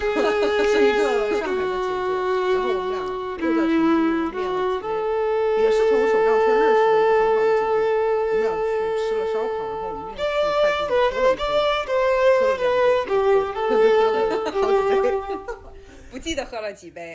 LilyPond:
\new Staff \with { instrumentName = "violin" } { \time 4/4 \tempo 4 = 124 gis'2. fis'4~ | fis'2. e'4~ | e'4 fis'4 a'2~ | a'1~ |
a'1~ | a'4 d''4. b'8 c''8 d''8~ | d''8 c''4. b'4 g'4 | a'2 g'2 | }